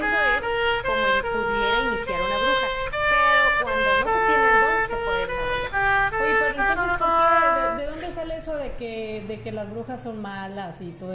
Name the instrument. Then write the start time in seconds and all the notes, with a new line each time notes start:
oboe
0.00 G#4
0.41 A#4
0.83 C5
1.23 A#4
2.06 C5
2.91 D5
3.66 C5
4.05 A4
4.89 A#4
5.27 B4
5.72 G4
6.11 A4
6.57 G4
6.75 F4
6.99 E4